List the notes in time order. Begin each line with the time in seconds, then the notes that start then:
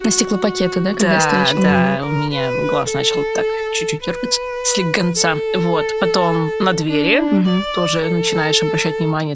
0.00 F#4
1.14 B4
2.02 A#4
2.30 B4
2.85 A4
4.00 B4
5.14 A4
6.88 D4
7.44 D5
8.01 A4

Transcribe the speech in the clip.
На стеклопакеты, да? Когда да, стоишь? да, Мгм. у меня глаз начал так чуть-чуть дергаться, слегонца. Вот. Потом на двери Мгм. тоже начинаешь обращать внимание.